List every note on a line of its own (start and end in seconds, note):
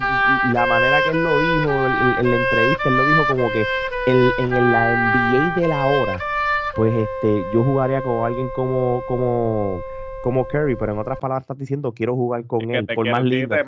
0.00 0.54 G4
0.56 1.11 C5
1.11 1.67 B4
1.67 2.23 G4
2.24 2.78 C5
2.78 3.34 D5
3.37 3.90 C5
3.90 4.47 B4
4.50 5.61 G4
5.61 6.17 C5
6.18 6.73 D5
6.73 11.20 C5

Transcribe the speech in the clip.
la manera que él lo dijo en, la entrevista, él lo dijo como que el, en la NBA de la hora, pues este, yo jugaría con alguien como, como como Curry, pero en otras palabras estás diciendo quiero jugar con él, por más lindo.